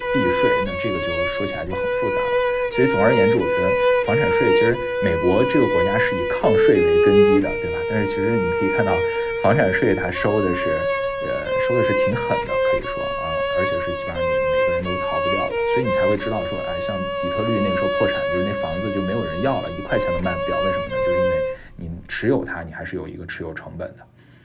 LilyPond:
\new Staff \with { instrumentName = "violin" } { \time 4/4 \tempo 4 = 89 b'4 cis''4. b'4. | ais'4 b'4 ais'4 b'4~ | b'4. a'8 gis'4 ais'4~ | ais'2. cis''4~ |
cis''4 c''4 ais'8 c''8 cis''4~ | cis''4 c''4 cis''4 ais'8 c''8 | cis''1~ | cis''4. c''8 cis''4 c''4 | }